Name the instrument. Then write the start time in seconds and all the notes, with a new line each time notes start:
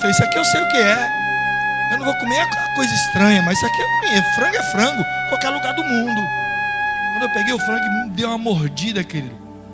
trumpet
0.00 F5
0.99 G#5
2.01 F#5
2.26 A#5
2.49 G#5
3.52 A#5
4.02 G#5
4.54 F#5
6.05 G#5
7.57 F#5